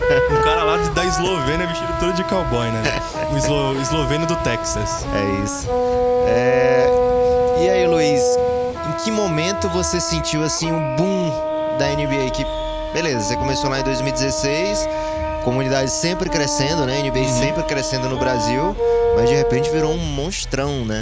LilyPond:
\new Staff \with { instrumentName = "trombone" } { \time 4/4 \tempo 4 = 96 b'8 a'8 gis'8 fis'8 e'2~ | e'4 dis'4 e'2 | cis'4 b2.~ | b2 e'2~ |
e'4 dis'2.~ | dis'4 d'4 dis'2~ | dis'2 d'4 dis'4~ | dis'4 d'4 ais2 | }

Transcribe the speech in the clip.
um cara lá da Eslovênia vestido todo de cowboy, né? Um eslo, esloveno do Texas. É isso. É... E aí, Luiz, em que momento você sentiu assim o boom da NBA? Que beleza, você começou lá em 2016, comunidade sempre crescendo, né? NBA uhum. sempre crescendo no Brasil, mas de repente virou um monstrão, né?